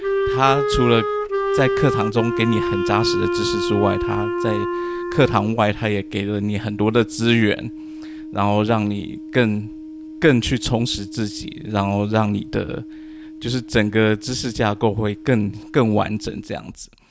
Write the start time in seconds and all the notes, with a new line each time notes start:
0.00 G4
0.42 G#4
1.29 G4
2.13 F4
5.50 D#4